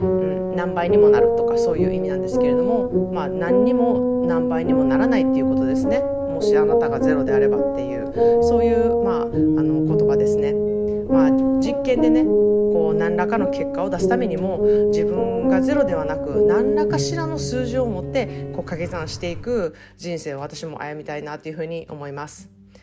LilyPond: \new Staff \with { instrumentName = "tuba" } { \time 4/4 \tempo 4 = 103 fis4. gis8 ais4 fis4 | b4 fis4 b2 | c'2 cis'4 gis8 ais8 | c'8 gis8 cis'4 ais2 |
dis4 gis2 c'4 | cis'8 dis'8 gis2 cis'4 | fis4 gis4 ais8 c'8 cis'4 | gis4 cis2. | }